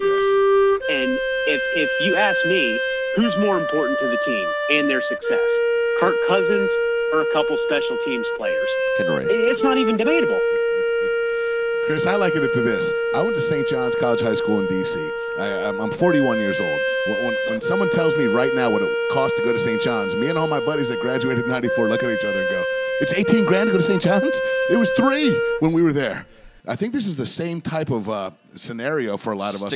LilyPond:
\new Staff \with { instrumentName = "clarinet" } { \time 4/4 \tempo 4 = 75 g'4 c''2. | d''2~ d''8 ais'4.~ | ais'2~ ais'8 c''4 ais'8 | a'8 ais'2.~ ais'8~ |
ais'1 | c''2 ais'2~ | ais'2. c''4~ | c''4 ais'4 c''4. ais'8 | }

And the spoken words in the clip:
yes. And if if you ask me, who's more important to the team and their success, Kirk Cousins or a couple special teams players? Kendall Reyes. It's not even debatable. Chris, I liken it to this. I went to St. John's College High School in D.C. I, I'm I'm 41 years old. When, when, when someone tells me right now what it costs to go to St. John's, me and all my buddies that graduated in 94 look at each other and go, It's 18 grand to go to St. John's? It was three when we were there. I think this is the same type of uh, scenario for a lot of us